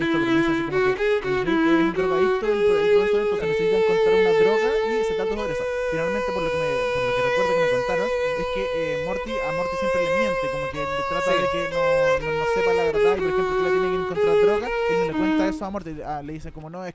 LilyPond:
\new Staff \with { instrumentName = "violin" } { \time 4/4 \tempo 4 = 123 e'4. fis'8 gis'8 fis'8 e'4 | fis'4 gis'2 a'4~ | a'2. b'4~ | b'1~ |
b'2. c''4~ | c''2 cis''2 | c''4 ais'4. gis'8 fis'4~ | fis'4 gis'4 ais'4 dis'4 | }